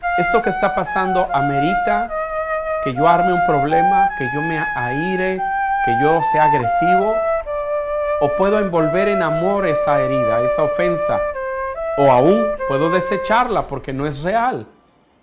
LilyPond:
\new Staff \with { instrumentName = "flute" } { \time 4/4 \tempo 4 = 143 f''4 fis''4 gis''8 fis''8 f''4~ | f''4 dis''2 f''4~ | f''8. g''4 gis''2~ gis''16~ | gis''8. g''2 a''4 f''16~ |
f''8. e''4 d''2~ d''16~ | d''8. e''2 d''4~ d''16~ | d''2. c''4 | e''4 d''4 c''2 | }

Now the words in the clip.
¿Esto que está pasando amerita que yo arme un problema, que yo me aire, que yo sea agresivo? ¿O puedo envolver en amor esa herida, esa ofensa? ¿O aún puedo desecharla porque no es real?